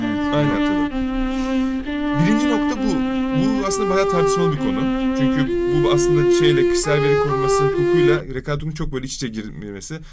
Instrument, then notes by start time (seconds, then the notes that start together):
viola
0.00 D4
0.90 C4
1.85 D4
2.76 C4
3.63 G4
4.56 C4
5.46 F4
6.83 G#4
7.28 G4
7.73 F4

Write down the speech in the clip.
Evet. Bir Aynen. noktada. Birinci nokta bu. Bu aslında bayağı tartışmalı bir konu. Çünkü bu aslında şeyle kişisel veri koruması hukukuyla rekabet hukukunun çok böyle iç içe girmesi.